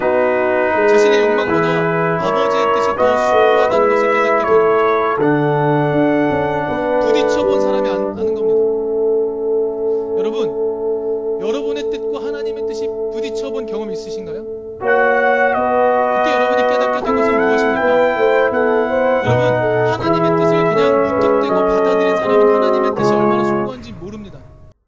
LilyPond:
<<
  \new Staff \with { instrumentName = "trumpet" } { \time 4/4 \tempo 4 = 81 b'2. cis''4 | dis''4 e''4 cis''4 fis''4~ | fis''2 e''2~ | e''1~ |
e''1 | fis''4 dis''2 e''8 fis''8 | g''4 fis''2 e''4~ | e''4 dis''2 cis''4 | }
  \new Staff \with { instrumentName = "horn" } { \time 4/4 fis'4 gis'2 ais'4 | b'2 a'2~ | a'4 b'2 a'4~ | a'1~ |
a'1 | cis''4 b'2 a'4 | b'8 c''8 a'8 c''8 b'8 a'8 gis'4 | cis''8 b'8 a'4 gis'8 fis'8 f'4 | }
  \new Staff \with { instrumentName = "trombone" } { \time 4/4 dis'2 e'2 | fis'4 e'2 d'4~ | d'2. cis'4~ | cis'1~ |
cis'1 | fis'2. e'4~ | e'2 dis'4 e'4 | cis'2 c'4 gis4 | }
  \new Staff \with { instrumentName = "tuba" } { \time 4/4 b4 gis4 e4 cis'4 | b8 a8 gis4 a4 d4 | d'8 cis'8 b8 a8 g4 a4~ | a1~ |
a1 | ais4 b2 c'4 | b8 a8 b4 b,4 e4 | a8 gis8 fis4 gis4 cis4 | }
>>